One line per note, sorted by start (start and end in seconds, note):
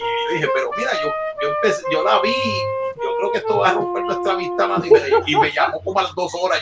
0.00 0.44 A#4
0.44 0.67 C5
0.69 0.90 D5
0.90 1.35 D#5
1.35 1.81 D5
1.82 2.95 C5
2.96 3.41 A#4
3.41 3.63 A4
3.63 5.00 F4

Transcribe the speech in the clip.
yo dije, pero mira, yo, yo, empecé, yo la vi, yo creo que esto va a romper nuestra amistad, mano, y, me, y me llamó como a las dos horas,